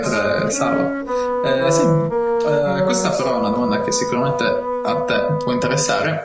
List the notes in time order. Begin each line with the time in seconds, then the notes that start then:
0.02 G#3
0.52 C#4
1.06 B3
1.58 E3
2.09 A#3
2.64 F#3
3.18 B3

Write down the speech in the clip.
3 salva. Eh, sì, eh, questa però è una domanda che sicuramente a te può interessare